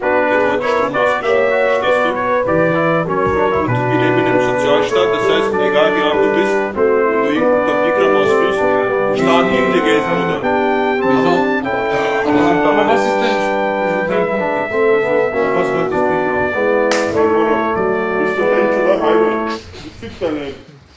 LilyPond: <<
  \new Staff \with { instrumentName = "trumpet" } { \time 4/4 \tempo 4 = 98 b'4 cis''8 d''8 e''4 d''8 cis''8 | d''4 cis''4 b'2 | cis''4 d''4 b'4 c''4 | d''2. e''4 |
fis''4 g''4 a''4 g''4 | fis''4 g''2 e''4~ | e''2 d''2 | cis''4 d''2 cis''4 | }
  \new Staff \with { instrumentName = "horn" } { \time 4/4 fis'8 gis'8 ais'8 b'8 cis''4 b'4~ | b'4 ais'4 fis'4. gis'8 | a'2~ a'8 g'8 fis'8 e'8 | d'4 g'2. |
a'4 g'2 a'4~ | a'4 b'2. | a'4 fis'2 e'4~ | e'4 fis'4 e'2 | }
  \new Staff \with { instrumentName = "trombone" } { \time 4/4 d'4 e'8 fis'8 g'8 fis'4. | g'8 e'8 cis'8 d'16 e'16 d'2 | e'4 d'2 c'4 | b4. c'8 d'8 b8 c'4~ |
c'4 d'4 c'8 d'8 e'4 | d'2. e'8 d'8 | c'8 b8 cis'4 d'4 b4 | a2 b4 a4 | }
  \new Staff \with { instrumentName = "tuba" } { \time 4/4 b2 ais4 b4 | e4 fis4 b,4 b4 | a8 g8 fis4 g4 a4 | b4 g8 a8 b8 g8 c'8 b8 |
a4 b4 c'4 cis'4 | d'4 g2 gis4 | a4 ais4 b4 gis4 | a4 fis4 gis4 a4 | }
>>